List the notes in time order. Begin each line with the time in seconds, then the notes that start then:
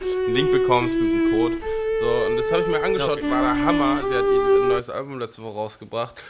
0.01 F#4
0.80 E4
1.61 A4
3.20 D4
4.00 G4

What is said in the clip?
Link bekommst mit einem Code. So, und das habe ich mir angeschaut, Okay. war der Hammer. Sie hat ihr neues Album letzte Woche rausgebracht.